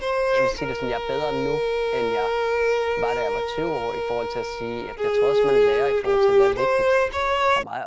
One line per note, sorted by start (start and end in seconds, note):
0.00 0.54 C5
0.57 4.96 A#4
4.96 6.03 G#4
6.04 6.56 G4
6.56 7.09 C5
7.12 7.63 C#5